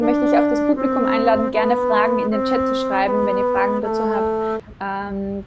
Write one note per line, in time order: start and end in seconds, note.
0.00 0.76 D4
0.76 1.52 C4
1.52 2.29 B3
2.30 3.04 C4
3.04 3.81 B3
3.82 4.59 A3